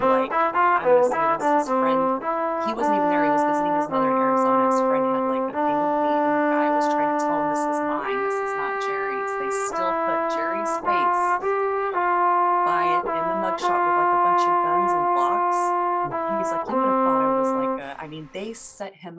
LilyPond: \new Staff \with { instrumentName = "trombone" } { \time 4/4 \tempo 4 = 108 c'8 e'8 f'8 b8 e'8 d'8 c'4 | e'4 d'2 c'4~ | c'2 d'2~ | d'2~ d'8 g'4.~ |
g'4. e'2 f'8~ | f'8 g'4 f'2 e'8~ | e'8 f'2.~ f'8~ | f'4 e'4 c'2 | }